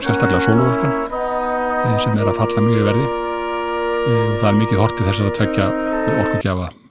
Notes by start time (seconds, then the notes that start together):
0.00 A#3 C#4 F#4 C#5
0.56 E4
1.08 B3 D#4 D#5
2.16 A#3 F4 A#4 D5
5.37 C4 D#4 D#5
5.90 A4